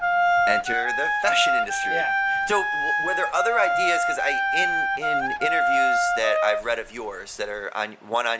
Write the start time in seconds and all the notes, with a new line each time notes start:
0.00 F5
0.64 F#5
0.83 G#5
1.24 F5
1.68 G5
2.49 G#5
3.33 F5
4.16 G5
5.00 F5
5.20 G5
5.27 G#5
5.39 F5
6.20 D#5